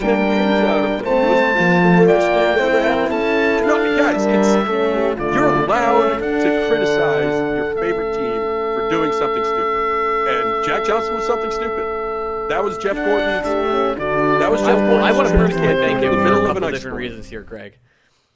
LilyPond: <<
  \new Staff \with { instrumentName = "oboe" } { \time 4/4 \tempo 4 = 116 g''2 a''2 | g''2 a''4 f''4 | e''2 d''4 e''4 | fis''2. e''4~ |
e''1~ | e''1~ | e''4 fis''4 e''4 d''4 | b'2 c''4 d''4 | }
  \new Staff \with { instrumentName = "horn" } { \time 4/4 ais'2 c''4. a'8 | d''4 c''8 ais'8 a'2 | ais'4 a'8 g'8 f'4 a'4~ | a'1~ |
a'1~ | a'1~ | a'2 g'4 fis'4 | g'1 | }
  \new Staff \with { instrumentName = "horn" } { \time 4/4 d'2 c'4 f'4~ | f'4 e'2~ e'8 d'8~ | d'4 cis'4 a4 cis'4 | d'2. cis'4~ |
cis'1~ | cis'1~ | cis'4 d'4. cis'8 d'4~ | d'2 c'2 | }
  \new Staff \with { instrumentName = "cello" } { \time 4/4 g2 a4 f4 | ais4 c'4 cis'4 d'4 | g4 a4 d4 a4 | d'4 d2 a4~ |
a1~ | a1~ | a4 d'4 a4 d4 | g4. f8 e8 c8 g,4 | }
>>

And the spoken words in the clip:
10 games out of him. Was it really the worst thing that ever happened? And no, guys, it's you're allowed to criticize your favorite team for doing something stupid. And Jack Johnson was something stupid. That was Jeff Gorton's that was I, Jeff well, Gorton's I want to personally thank him for a couple of different reasons here, Greg.